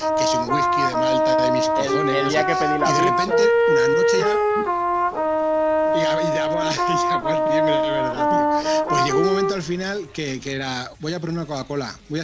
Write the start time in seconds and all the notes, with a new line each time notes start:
0.00 D#4
0.49 F4
0.92 D#4
1.86 G4
2.35 F#4
2.80 F4
3.30 A#4
4.21 G#4
4.66 F4
5.15 D#4
6.77 F4
7.22 D#4
8.16 D4
8.63 D#4
8.87 F4
9.09 G4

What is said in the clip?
que si un whisky de Malta de mis cojones. El, día que pedí la Y de repente, una noche ya y, llamó, al timbre, de verdad, tío. Pues llegó un momento al final que, era, voy a poner una Coca-Cola, voy a